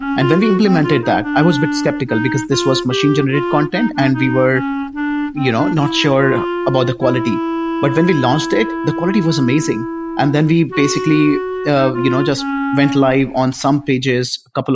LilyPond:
\new Staff \with { instrumentName = "clarinet" } { \time 4/4 \tempo 4 = 146 cis'8 f'8 fis'8 c'8 f'8 dis'8 d'4~ | d'4 dis'4 f'4 g'4 | f'4 dis'8 d'8 dis'4 cis'4 | d'4 c'8 d'8 e'4 f'4~ |
f'4 e'2.~ | e'1~ | e'2 fis'2~ | fis'8 dis'8 f'4 cis'2 | }